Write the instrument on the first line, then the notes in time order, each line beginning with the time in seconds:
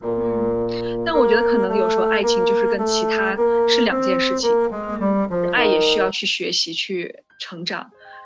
bassoon
0.02 A#2
1.12 A#3
1.68 A3
2.21 A#3
2.77 A3
3.36 A#3
3.89 C4
4.41 A#3
4.70 G#3
4.99 G3
5.29 F3
5.55 D#3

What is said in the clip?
嗯，但我觉得可能有时候爱情就是跟其他是两件事情。嗯，爱也需要去学习去成长。